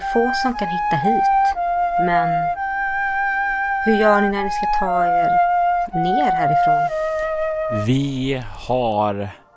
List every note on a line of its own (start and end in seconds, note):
0.00 0.51 G5
0.53 1.03 G#5
1.03 1.53 G5
1.54 2.55 F5
2.55 4.33 G5
4.35 4.86 G#5
4.86 5.87 F5
5.90 6.39 F#5
6.39 6.88 F5
6.88 7.90 D#5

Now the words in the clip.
få som kan hitta hit. Men hur gör ni när ni ska ta er ner härifrån? Vi har